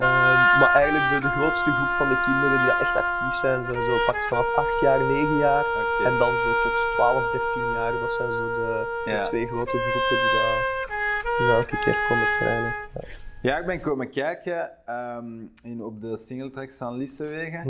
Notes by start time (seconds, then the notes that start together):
0.00 F4
0.80 G4
1.21 F4
3.74 A#4
4.13 G#4
4.32 A#4
9.66 C5
10.89 G#4
11.24 A#4
11.70 G#4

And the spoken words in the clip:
Ehm, maar eigenlijk de, de grootste groep van de kinderen die echt actief zijn, zijn zo pakt vanaf 8 jaar, 9 jaar. En dan zo tot 12, 13 jaar. Dat zijn zo de, de twee grote groepen die dat, dat elke keer komen trainen. Ja. Ja, ik ben komen kijken ehm, in, op de singletracks van Lissewegen.